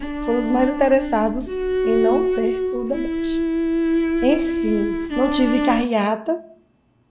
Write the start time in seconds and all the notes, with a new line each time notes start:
0.00 D4
1.46 F#4
2.92 E4
5.10 D4